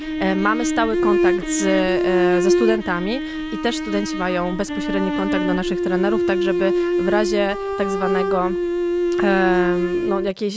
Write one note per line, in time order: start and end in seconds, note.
0.00 0.91 D#4
0.91 1.38 F4
1.41 1.85 D#4
1.85 2.79 F4
2.79 4.67 D#4
4.68 5.60 D4
5.60 7.48 F4
7.50 8.40 G4
8.40 10.28 F4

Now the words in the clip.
E, Mamy stały kontakt z, e, ze studentami i też studenci mają bezpośredni kontakt do naszych trenerów, tak żeby w razie tak zwanego no, jakiejś,